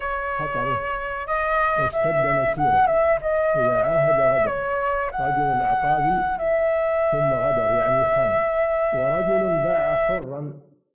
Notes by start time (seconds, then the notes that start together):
0.00 C#5
1.26 D#5
1.91 E5
2.57 F#5
2.86 E5
3.21 D#5
3.82 E5
4.46 C#5
5.11 F#5
6.38 E5